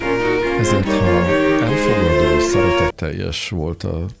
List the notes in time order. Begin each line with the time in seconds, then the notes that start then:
0.00 A#2 C#4 F4 A#4
0.20 D#4 F#4
0.41 A#3 C#4 F4
0.61 G#3 C4 C5
0.83 G3 A#3 D#4 C#5
1.03 F3 F4
1.26 D#3 D#4 G4
1.65 G#3 G#4 C5
2.08 A3 F4 C5
2.50 A#3 A#4 C#5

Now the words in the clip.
Ezért, ha elfogadó és szeretetteljes volt a,